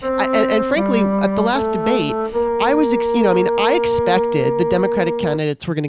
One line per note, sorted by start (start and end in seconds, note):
0.01 0.75 C4
0.75 1.52 G3
1.52 2.29 A3
2.32 5.39 A#3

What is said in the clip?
I, and, and frankly, at the last debate, I was, ex- you know, I mean, I expected the Democratic candidates were going to